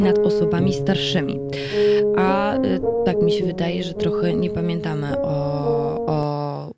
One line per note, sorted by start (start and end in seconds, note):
0.00 0.56 G#3
0.58 1.70 C#3
1.70 2.26 G#3
2.26 2.52 C#4
2.52 2.80 C4
2.83 3.11 A#3
3.11 3.39 G#3
3.39 3.95 F#3
3.95 5.08 G#3
5.09 5.63 C#4
5.63 6.19 A#3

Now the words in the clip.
nad Osobami Starszymi. A y, tak mi się wydaje, że trochę nie pamiętamy o, o,